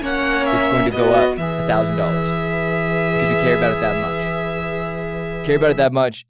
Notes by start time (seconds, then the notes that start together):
0.00 A#3 C#4 C#5 F#5
0.45 E5
0.91 B3 F#4 B4 D#5
1.36 E3 G#4 E5